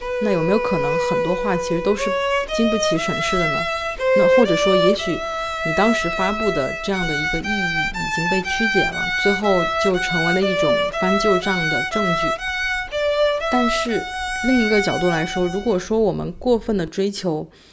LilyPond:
\new Staff \with { instrumentName = "violin" } { \time 4/4 \tempo 4 = 121 b'1 | cis''4 dis''4 e''2 | c''4 d''4 e''2~ | e''2 fis''4 g''4 |
a''4 g''4 fis''4 e''4 | fis''4 d''4 e''4 fis''4 | e''4 fis''4 d''4 e''4 | fis''1 | }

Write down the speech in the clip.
那有没有可能很多话其实都是经不起审视的呢？那或者说，也许你当时发布的这样的一个意义已经被曲解了，最后就成为了一种翻旧账的证据。但是另一个角度来说，如果说我们过分的追求，